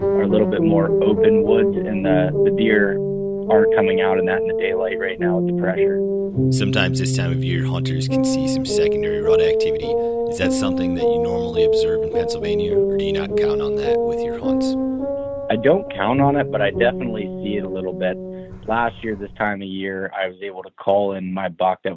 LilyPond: \new Staff \with { instrumentName = "tuba" } { \time 4/4 \tempo 4 = 104 g8 fis8 e8 g8 a8 g8 fis8 d8 | g2 a2~ | a4 f4 g4 c4~ | c2 c'4 gis4 |
a4 ais4 c'4 ais4 | a4 ais8 gis8 g4 gis4 | ais4 c'4 cis'2 | cis4 fis2. | }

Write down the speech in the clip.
are a little bit more open woods and the, the deer aren't coming out in that in the daylight right now with the pressure. Sometimes this time of year, hunters can see some secondary rut activity. Is that something that you normally observe in Pennsylvania, or do you not count on that with your hunts? I don't count on it, but I definitely see it a little bit last year this time of year I was able to call in my buck that